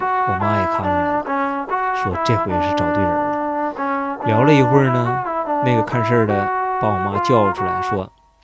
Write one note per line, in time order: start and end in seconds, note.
0.00 0.40 F#4
0.40 0.82 E4
0.82 1.24 D4
1.26 1.68 C#4
1.70 2.12 F#4
2.13 2.49 E4
2.49 3.75 D4
3.77 4.19 C#4
4.22 4.84 D4
4.84 5.05 E4
5.05 5.25 F#4
5.25 5.46 E4
5.46 5.88 D4
5.90 6.28 E4
6.28 7.12 F#4
7.13 7.55 F4
7.56 7.98 F#4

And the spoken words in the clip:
我妈也看出来了，说这回是找对人了。聊了一会儿呢，那个看事儿的把我妈叫出来，说